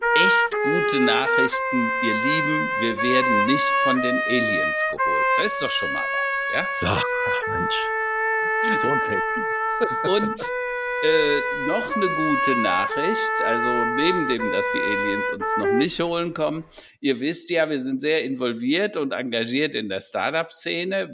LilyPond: \new Staff \with { instrumentName = "trumpet" } { \time 4/4 \tempo 4 = 121 ais'4 gis'4. ais'8 c''4~ | c''2 cis''8 c''8 cis''4 | dis''2 c''4 cis''4~ | cis''2 b'4 a'4~ |
a'1~ | a'4 b'2. | cis''2 a'2~ | a'4 b'2 a'8 g'8 | }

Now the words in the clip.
echt gute Nachrichten, ihr Lieben. Wir werden nicht von den Aliens geholt. Das ist doch schon mal was, ja? Ja, Mensch. So ein Pech. Und äh, noch eine gute Nachricht, also neben dem, dass die Aliens uns noch nicht holen kommen. Ihr wisst ja, wir sind sehr involviert und engagiert in der Startup-Szene.